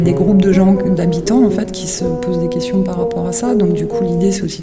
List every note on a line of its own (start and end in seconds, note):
0.02 0.51 C#3
0.51 0.73 C#4
0.73 0.97 B3
0.97 1.22 A#3
1.25 1.48 G#3
1.48 1.97 F#3
2.00 2.96 B3
2.96 3.43 A#3
3.43 3.90 G#3
3.90 4.39 A#3